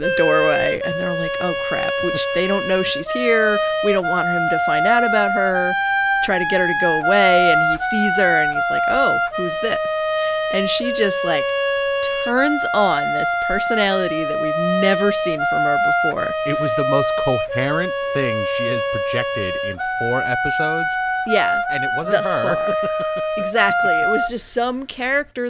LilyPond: \new Staff \with { instrumentName = "clarinet" } { \time 4/4 \tempo 4 = 79 c''4 cis''2. | dis''4~ dis''16 f''2 g''8.~ | g''16 gis''4 f''4 fis''4 f''8.~ | f''16 dis''2 cis''4.~ cis''16~ |
cis''16 f''2 dis''4.~ dis''16~ | dis''16 f''4 dis''4.~ dis''16 cis''4~ | cis''2 fis''2 | f''8 fis''8 dis''2 f''4 | }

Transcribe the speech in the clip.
the doorway, and they're like, "Oh crap!" Which they don't know she's here. We don't want him to find out about her. Try to get her to go away, and he sees her, and he's like, "Oh, who's this?" And she just like turns on this personality that we've never seen from her before. It was the most coherent thing she has projected in four episodes. Yeah. And it wasn't her. exactly. It was just some character